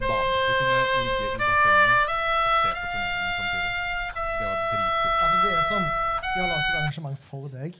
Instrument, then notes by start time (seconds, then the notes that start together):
oboe
0.00 C5
1.38 D5
2.07 E5
2.74 F5
4.15 E5
6.22 F#5